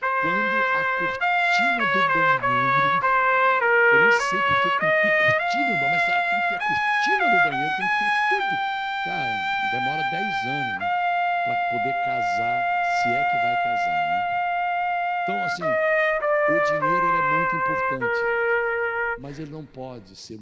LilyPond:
\new Staff \with { instrumentName = "trumpet" } { \time 4/4 \tempo 4 = 100 c''2 f''4 cis''8 c''8 | cis''4 c''4 ais'4 cis''4 | dis''4 f''2 gis''4 | f''8 fis''8 gis''4 g''2~ |
g''2 f''2~ | f''1~ | f''2 dis''4 d''4 | c''2 ais'2 | }